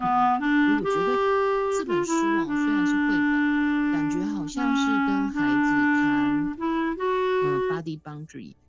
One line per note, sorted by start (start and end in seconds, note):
0.00 0.39 B3
0.39 0.80 D4
0.82 1.85 G4
1.85 2.06 F4
2.06 2.46 E4
2.46 4.51 D4
4.54 5.32 C#4
5.32 6.55 D4
6.57 6.96 E4
6.96 7.78 F#4